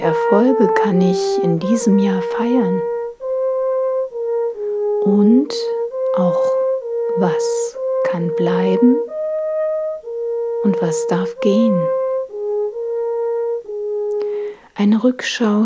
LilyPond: \new Staff \with { instrumentName = "horn" } { \time 4/4 \tempo 4 = 132 ais'4 a'4 g'4. c''8 | ais'2. c''4~ | c''4 ais'4 gis'2 | ais'4 c''2 ais'4~ |
ais'4 c''4 ais'2 | dis''2 ais'2~ | ais'4 c''2 gis'4 | ais'2 gis'2 | }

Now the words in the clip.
Erfolge kann ich in diesem Jahr feiern? Und auch was kann bleiben und was darf gehen? Eine Rückschau